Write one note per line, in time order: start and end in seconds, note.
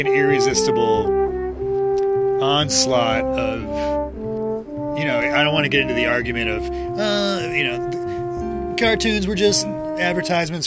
0.03 0.53 G4
0.53 1.03 A4
1.03 1.27 G4
1.27 1.53 F#4
1.56 2.59 G4
2.60 3.60 C4
3.60 4.11 D4
4.13 4.64 A3
4.66 5.69 D4
5.69 6.21 D#4
6.23 9.32 F4
9.32 10.33 D#4